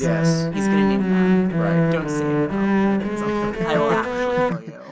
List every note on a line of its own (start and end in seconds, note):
0.02 0.52 E3
0.53 0.99 G3
0.99 1.49 F#3
1.51 2.01 E3
2.02 2.49 D3
2.49 3.00 G3
3.03 3.54 G#3
3.54 4.04 A3
4.04 4.52 B3